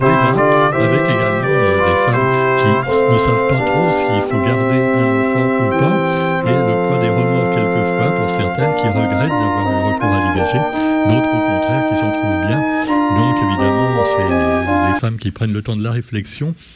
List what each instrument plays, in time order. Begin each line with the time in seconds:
0.00 tuba C3, trombone E4, horn G4, trumpet C5
0.36 tuba D3, trombone F4, trumpet D5
0.72 tuba E3, trombone G4, horn C5, trumpet E5
1.09 tuba F3
1.43 tuba G3, horn B4, trumpet D5
1.78 trombone F4
2.12 tuba C3, trombone E4, horn G4, trumpet C5
2.82 tuba A3, horn C5, trumpet F5
2.88 trombone C4
3.56 tuba B3, trombone D4, horn G4
4.29 trombone C4, tuba C4, trumpet E5
5.70 tuba E3, trumpet G5
6.42 tuba F3, horn A4, trumpet F5
8.56 tuba A#3, trombone D4, horn A#4
8.92 tuba C4, trombone D#4
9.27 tuba D4, trombone F4, trumpet A#5
9.64 tuba C4, trombone D#4
9.99 tuba D4, trombone F4, trumpet G#5
10.36 tuba A#3, trombone D4, trumpet G5
10.72 trombone D#4, tuba D#4
12.50 trumpet G#5
12.86 tuba D4, trombone F4, trumpet A#5
13.56 tuba C4, trombone G4, horn D#5
13.93 tuba A#3, horn D5
14.27 tuba C4, horn D#5, trumpet G#5
14.65 tuba D4, trombone F4, horn F5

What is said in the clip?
débat, avec également euh, des femmes qui ne savent pas trop s'il faut garder un enfant ou pas, et le poids des remords quelquefois pour certaines qui regrettent d'avoir eu recours à l'IVG, d'autres au contraire qui s'en trouvent bien. Donc, évidemment, c'est les femmes qui prennent le temps de la réflexion,